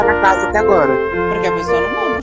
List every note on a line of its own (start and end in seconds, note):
0.00 0.54 A#3
0.00 0.55 D4
0.00 0.81 F4
0.00 0.55 A#4
0.55 1.11 A3
0.55 1.10 C4
0.55 1.67 C5
0.84 1.12 G4
1.10 1.66 F3
1.10 2.20 F4
1.10 1.65 A4
1.65 2.20 A#3
1.65 1.93 A#4
1.65 2.20 D5
1.96 2.20 A4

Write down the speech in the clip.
tá na casa até agora. porque a pessoa não muda o